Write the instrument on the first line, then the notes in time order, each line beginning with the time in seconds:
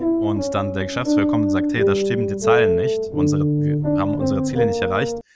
tuba
0.00 E4
0.35 C#4
1.04 D4
1.76 G3
2.41 A3
3.13 D3
3.83 D4
4.19 C4
4.54 A#3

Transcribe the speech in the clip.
und dann der Geschäftsführer kommt und sagt, hey, da stimmen die Zahlen nicht, unsere, wir haben unsere Ziele nicht erreicht,